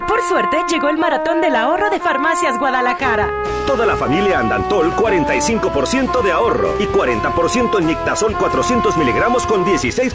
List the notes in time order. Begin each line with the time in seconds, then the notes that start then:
0.00 F4
0.98 D#4
1.99 F4
3.03 G#4
4.05 F#4
5.05 D4
5.53 E4
6.06 F4
6.57 G4
7.06 F4
7.82 E4
8.32 F4